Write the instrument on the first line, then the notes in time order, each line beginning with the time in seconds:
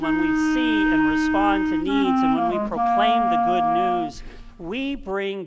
clarinet
0.00 D#4
1.85 C#4
2.02 C4
2.36 A#3
2.50 G#3
2.75 A#3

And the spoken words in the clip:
when we see and respond to needs and when we proclaim the good news, we bring